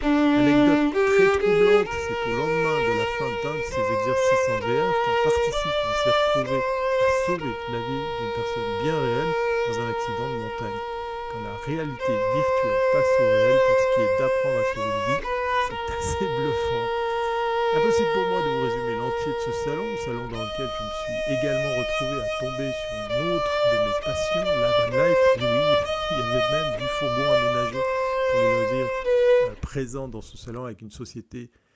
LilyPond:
\new Staff \with { instrumentName = "violin" } { \time 4/4 \tempo 4 = 65 d'4 g'8 gis'8 ais'2 | c''4 ais'4 d''4 c''4 | ais'1~ | ais'4 c''2. |
cis''8 b'8 ais'2.~ | ais'2 dis''2~ | dis''4 d''4 dis''8 d''8 c''8 d''8 | dis''4 d''4 c''4. b'8 | }